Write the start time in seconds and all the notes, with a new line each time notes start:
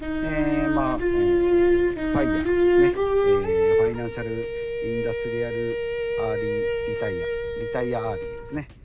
0.00 D#4
0.99 F4
1.96 D#4
2.45 F4
2.95 G4
3.44 A4
3.94 A#4